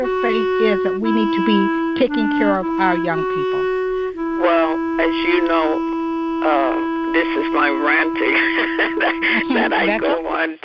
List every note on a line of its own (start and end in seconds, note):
0.00 1.01 F#4
1.01 2.04 E4
2.05 2.57 D4
2.58 3.09 E4
3.09 4.13 F#4
4.13 10.34 E4